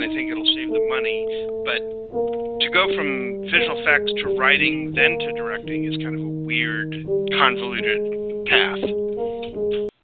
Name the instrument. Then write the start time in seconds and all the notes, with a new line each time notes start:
tuba
0.00 D#4
0.69 A3
2.12 A#3
2.81 G3
3.56 A#3
3.88 G#3
4.24 G3
4.57 D#3
4.96 A#3
5.63 D#3
7.06 G3
7.77 G#3
8.50 G3
8.82 G#3
9.16 A#3
9.54 G#3